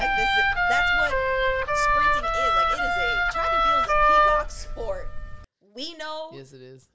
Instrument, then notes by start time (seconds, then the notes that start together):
oboe
0.00 G5
0.55 F5
1.09 C5
1.67 D5
2.22 E5
2.77 F5
3.33 E5
3.87 D5